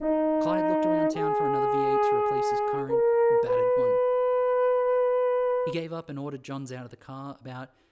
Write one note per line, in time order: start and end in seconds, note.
0.00 1.13 D#4
1.13 2.86 G#4
2.89 3.46 A#4
3.46 5.77 B4